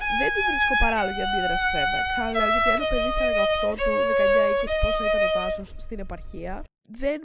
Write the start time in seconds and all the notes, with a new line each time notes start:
0.00 G#5
0.96 F#5
2.34 E5
2.79 D#5
3.78 C#5
4.67 D#5